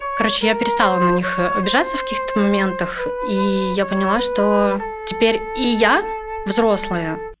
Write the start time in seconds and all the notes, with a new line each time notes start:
0.00 C#5
0.41 A#4
0.79 C5
1.22 C#5
1.62 C5
2.95 B4
3.80 C#5
4.16 B4
4.78 A4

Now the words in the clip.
Короче, я перестала на них обижаться в каких-то моментах, и я поняла, что теперь и я взрослая,